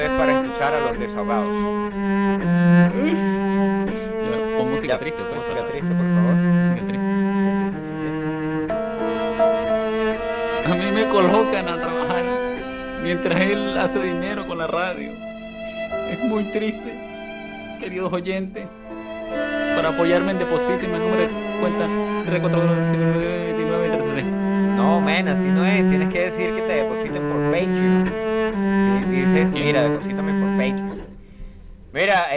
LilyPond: \new Staff \with { instrumentName = "cello" } { \time 4/4 \tempo 4 = 62 c'8 ais8 gis4 g8 f8 g4 | a4 ais4 f4 g4 | dis4 ais4 a8 ais8 c'4 | b4 c'2 a4~ |
a1 | d'8 cis'8 b8 a8 gis4 e4 | a4 g4 fis4 a4 | d8 fis8 a8 g8 fis8 d8 g4 | }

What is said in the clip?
es para escuchar a los desahogados. Ya, pon música Ya, triste. pues, música para- triste, por favor. Música triste. Sí, sí, sí, sí, sí. A mí me colocan a trabajar mientras él hace dinero con la radio. Es muy triste, queridos oyentes. Para apoyarme en deposítenme el número de cuenta 342 No, men, así no es. Tienes que decir que te depositen por Patreon. Si dices, mira, deposítame por Patreon. Mira,